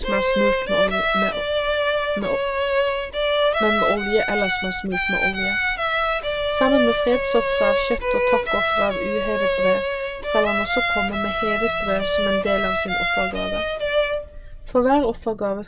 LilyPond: \new Staff \with { instrumentName = "violin" } { \time 4/4 \tempo 4 = 135 c''4. d''8 e''4 d''4~ | d''4 cis''2 d''4 | e''4 fis''2 g''4 | fis''4 e''4 d''2 |
cis''2 b'4 e''4 | cis''2. d''8 e''8 | f''4 e''2 d''4 | e''4 f''4 dis''4 d''4 | }